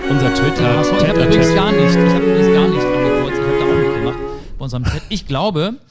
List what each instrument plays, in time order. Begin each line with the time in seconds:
0.00 cello A#3, viola C#4, violin F#4 F#5
0.54 cello B3, viola D4, violin D5
1.07 cello E3, viola E4, violin G#4 B4
1.65 cello F3, viola C#4, violin C#5
1.93 violin B4
2.19 cello F#3, violin A4
2.46 violin F#4
2.73 cello B2, viola D4, violin B4
3.02 violin G#4
3.27 cello C#3, viola C#4, violin F4 G#4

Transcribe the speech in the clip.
Unser Twitter. Ich habe übrigens gar nicht, ich habe übrigens gar nicht angekreuzt. Ich habe da auch mitgemacht bei unserem Chat. Ich glaube,